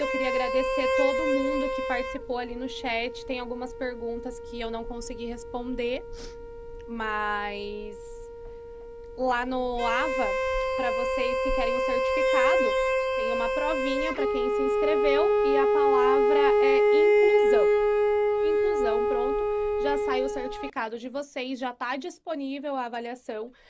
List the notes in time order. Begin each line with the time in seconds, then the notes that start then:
0.00 C5
2.17 A#4
9.78 C5
14.16 G#4